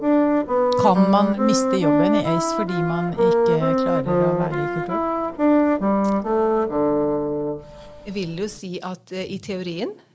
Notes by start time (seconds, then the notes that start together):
0.00 D4
0.47 B3
0.93 G3
1.36 C4
1.79 D4
2.23 E4
2.67 F4
3.16 A#3
3.59 C4
4.05 F3
4.50 F4
4.87 E4
5.37 D4
5.79 G3
6.23 A3
6.68 D3